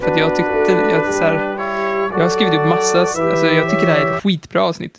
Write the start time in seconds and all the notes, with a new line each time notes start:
0.00 B3 D4 F#4 B4
0.52 A3
1.05 G3 G4
1.57 E4 C#5
2.09 F#3 F#4 A4 D5
3.13 E3 G4 B4 E5
3.66 C#5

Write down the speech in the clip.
För att jag tyckte, jag, så här, jag har skrivit upp massa, alltså jag tycker det här är ett skitbra avsnitt.